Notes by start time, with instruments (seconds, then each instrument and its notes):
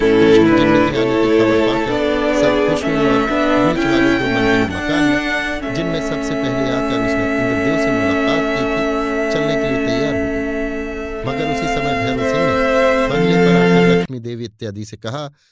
0.00 cello A2, viola C#4, violin E4 A4
0.45 viola D4, violin B4
0.92 cello A3, viola E4, violin A4 C#5
1.87 cello B3, viola D4, violin D5
2.35 violin G#4
2.81 cello A3, viola C#4, violin A4 E5
3.29 cello B3, viola D4
3.75 cello C#4, viola E4, violin G5
4.21 cello A3, viola C#4
4.68 viola D4, cello D4, violin F#5
5.59 cello A3, viola C#4, violin E5
11.26 viola C4, violin F5
12.17 violin C5 E5
13.09 cello F3, violin A4 F5